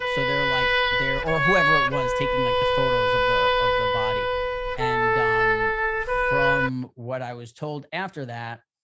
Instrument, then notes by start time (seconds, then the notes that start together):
oboe
0.00 B4
1.26 C#5
1.91 B4
4.78 A4
6.07 B4